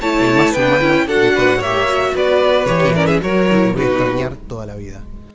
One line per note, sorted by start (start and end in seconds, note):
0.00 0.54 A3
0.00 0.56 E4
0.00 0.52 C#5
0.00 0.54 A5
0.52 0.80 B3
0.52 0.80 D4
0.52 1.05 B4
0.52 1.07 G5
0.80 1.07 C#4
0.80 1.07 E4
1.07 1.58 D4
1.07 1.62 F#4
1.07 1.33 A4
1.07 1.62 F#5
1.34 1.58 B4
1.58 2.11 A#3
1.58 1.86 G4
1.58 2.11 C#5
1.58 2.15 E5
1.86 2.67 F#4
2.14 2.67 B3
2.14 2.94 B4
2.14 2.66 D5
2.66 3.21 E3
2.66 2.94 G4
2.66 2.93 C#5
2.94 3.21 C#4
2.94 3.07 A#4
2.94 3.06 D5
3.06 3.20 G#4
3.06 3.20 E5
3.21 3.74 F#3
3.21 3.48 F#4
3.21 3.76 A#4
3.21 3.76 C#5
3.50 3.75 E4
3.74 4.28 B2
3.74 4.28 D#4
3.74 4.30 F#4
3.74 4.30 B4